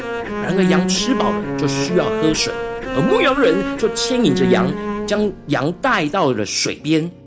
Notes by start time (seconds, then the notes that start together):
0.00 A#3
0.28 G#3
0.47 F#3
0.98 G#3
1.43 C#3
1.88 A3
2.35 A#3
2.84 C4
3.31 C#4
3.79 A#3
4.25 F#3
4.70 G#3